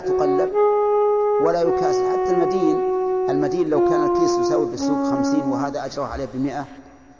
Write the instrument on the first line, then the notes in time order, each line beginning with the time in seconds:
saxophone
0.00 F#4
0.50 G#4
1.59 F#4
3.68 F4
4.73 C#4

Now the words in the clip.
تقلب ولا يكاسر حتى المدين المدين لو كان الكيس يساوي بالسوق خمسين وهذا أجره عليه بمئة